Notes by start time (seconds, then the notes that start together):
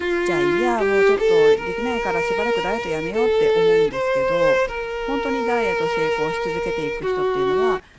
0.00 F4
0.78 G4
1.19 A4
1.57 A#4
3.13 A4
3.92 C5
4.68 A#4
7.02 F#4